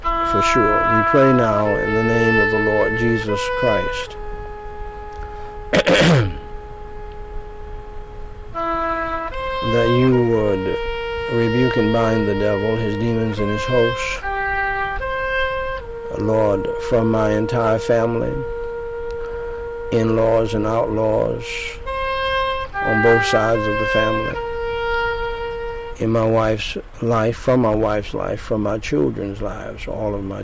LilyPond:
\new Staff \with { instrumentName = "oboe" } { \time 4/4 \tempo 4 = 74 e'2 a'2 | b'4 gis'2.~ | gis'2~ gis'8 e'4 c''8~ | c''8 ais'2.~ ais'8~ |
ais'8 c''4 g'4 c''4 ais'8~ | ais'1~ | ais'2. c''4 | g'4 c''4 ais'2 | }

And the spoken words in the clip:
for sure. We pray now in the name of the Lord Jesus Christ. that you would rebuke and bind the devil, his demons, and his hosts. Lord, from my entire family, in laws and outlaws, on both sides of the family in my wife's life, from my wife's life, from my children's lives, all of my